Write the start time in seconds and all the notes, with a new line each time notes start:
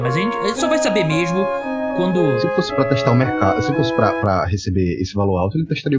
0.00 A#3 F4 A#4 C#5
0.55 C4 D#4 D#5 G#5
1.08 C#4 F4 C#5
1.61 C4 D#4 D#5
1.89 C#5
2.12 G#3 G#4 C5
2.68 C#4 C#5 E5
3.21 D#4 F#4 B4 F#5
3.72 E4 G#5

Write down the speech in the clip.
Mas a gente, a gente só vai saber mesmo quando. Se fosse para testar o mercado, se fosse para receber esse valor alto, ele testaria